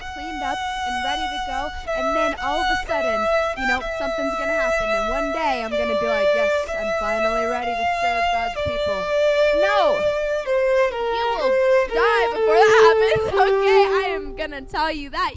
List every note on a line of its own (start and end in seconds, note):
0.00 1.86 F#5
1.86 2.34 E5
2.37 2.84 F#5
2.87 3.56 E5
3.56 3.80 G5
3.80 5.70 E5
5.70 6.65 D5
6.67 7.61 E5
7.61 8.55 F5
8.55 10.45 D5
10.45 10.91 C5
10.91 11.39 A#4
11.40 11.87 C5
11.89 12.35 A#4
12.35 13.30 A4
13.30 14.25 G4